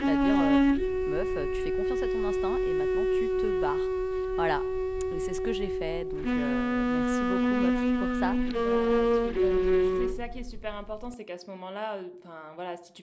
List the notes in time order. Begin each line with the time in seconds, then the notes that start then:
0.00 C#4
0.77 F#4
6.24 B3
8.54 A#3
9.35 F#3